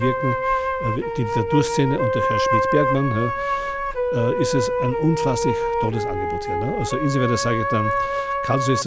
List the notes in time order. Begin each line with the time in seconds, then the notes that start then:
0.00 C5
1.00 A#4
1.97 C5
2.95 C#5
3.94 B4
4.91 A#4
5.92 G#4
6.89 C#5